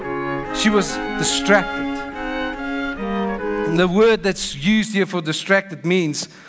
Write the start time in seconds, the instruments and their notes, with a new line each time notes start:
0.00 cello C#3, clarinet F4, flute G#4, oboe C#5
0.44 cello C4, clarinet D#4, oboe D#5
0.64 cello A#3, clarinet C#4
0.87 cello C4, clarinet D#4, oboe F#5
1.05 cello G#3, clarinet C4
1.27 cello C#4, clarinet C#4, oboe F5
2.12 cello C4, clarinet D#4, oboe F#5
2.54 cello C#4, clarinet C#4, oboe F5
2.95 cello G3, clarinet A#3, flute A#4, oboe D#5
3.27 oboe C#5
3.38 cello G#3, clarinet D#4, flute G#4, oboe B4